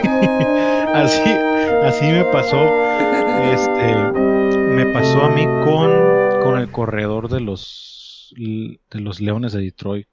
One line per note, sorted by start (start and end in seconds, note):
0.00 0.44 C4
0.00 2.47 D#4
0.00 0.86 C5
0.00 0.86 G#5
0.44 0.83 D4
0.83 1.65 D#4
0.83 2.10 A#4
0.83 1.67 G5
1.67 3.30 A#3
1.67 4.13 F5
2.11 2.48 C5
2.48 4.13 D4
2.48 2.89 A#4
2.93 3.32 G#4
3.30 4.12 B3
3.30 4.96 G4
4.14 4.94 G3
4.14 4.96 C4
4.14 5.78 D#5
4.94 5.78 C3
4.94 5.76 A3
4.94 5.80 F#4
5.78 6.61 G3
5.78 6.61 B3
5.78 6.62 G4
5.78 6.64 D5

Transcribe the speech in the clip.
así, así me pasó. Este, me pasó a mí con, con el corredor de los, de los Leones de Detroit,